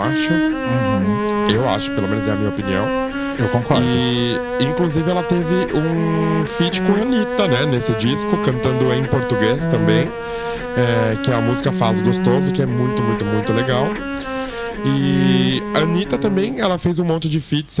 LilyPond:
\new Staff \with { instrumentName = "cello" } { \time 4/4 \tempo 4 = 116 dis'4 c'4 gis4 cis'4~ | cis'4 c'4 cis'8 b8 ais4 | b4. ais4 b8 ais8 gis8~ | gis8 ais8 fis8 b4. a8 gis8~ |
gis8 a4 b4 e4 ais8~ | ais8 b4 cis'4 fis4.~ | fis8 gis4 ais8 c'8 gis8 cis'8 c'8 | ais8 gis8 fis4 gis4 cis4 | }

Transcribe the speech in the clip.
acho. Eu acho, pelo menos é a minha opinião. Eu concordo. E, inclusive, ela teve um feat com a Anitta, né? Nesse disco, cantando em português também. é, que a música Faz Gostoso, que é muito, muito, muito legal. E a Anitta também, ela fez um monte de feats